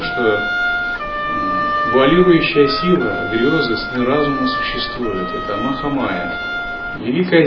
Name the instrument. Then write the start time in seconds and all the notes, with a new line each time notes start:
oboe
0.00 F5
0.99 D5
2.51 D#5
2.99 F5
3.98 D5
5.01 D#5
5.97 F5